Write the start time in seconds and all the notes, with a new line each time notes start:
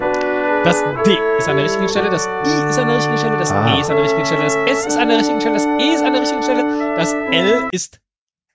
0.00 B3 D4 F#4 B4
0.47 G#4
0.94 A3 E4 A4 C#5
1.46 G3
1.94 F#3 F#4 D5
2.40 D3
3.87 A3 C#4 E5
4.82 D4 F#5
6.79 E5
7.25 C4 E4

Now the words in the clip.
Das D ist an der richtigen Stelle, das I ist an der richtigen Stelle, das Ah. E ist an der richtigen Stelle, das S ist an der richtigen Stelle, das E ist an der richtigen Stelle, das L ist